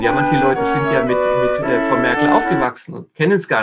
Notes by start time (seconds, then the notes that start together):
0.00 B3 D4 B4 G5
0.53 A#3 C#4 C#5 F#5
0.84 E5
1.04 B3 F#4 B4 D5
1.59 C#4 E4 A4 E5
2.12 D4 F#5
2.41 C#4 E4